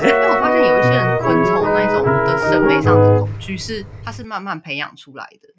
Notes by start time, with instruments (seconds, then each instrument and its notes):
0.00 tuba A#3, trombone F#4, horn C#5, trumpet E5
0.39 tuba B3, horn B4, trumpet D#5
0.82 tuba B2
1.02 horn A#4
1.19 trombone E4, horn G#4, trumpet C#5
1.25 tuba E3
1.43 tuba F#3
1.60 tuba G#3, trombone D#4, trumpet B4
2.03 tuba C#3, trombone E4, trumpet A#4
2.41 tuba D#3, trombone D#4, horn G4
2.64 trombone C#4
2.82 tuba G#2, trombone B3, horn D#4, trumpet G#4